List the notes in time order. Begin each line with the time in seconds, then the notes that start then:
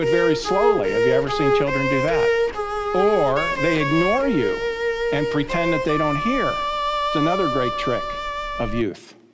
0.01 A#4
0.44 G#4
0.83 A#4
1.27 G#4
1.67 C5
2.08 A#4
2.53 G#4
3.36 C#5
3.55 C5
3.78 C#5
4.21 A#4
5.48 C5
5.88 D5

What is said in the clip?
it very slowly. Have you ever seen children do that? or they ignore you and pretend that they don't hear. It's another great trick of youth.